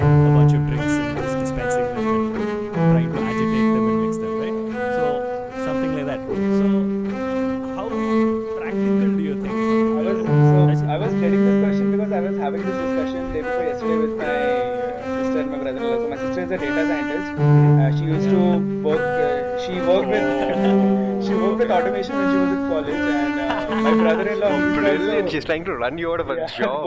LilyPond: \new Staff \with { instrumentName = "double bass" } { \time 4/4 \tempo 4 = 76 d4 d'8 c'8 b8 a8 gis8 e8 | a2 b4 c'4 | g4 c'4 a4 g4 | a4 d4 g2 |
c'4 b8 a8 b4 c'4 | ais8 c'8 d'4 d4 g4 | b4 c'8 d'8 g4 a8 b8 | cis'4 d'4 a4 d'4 | }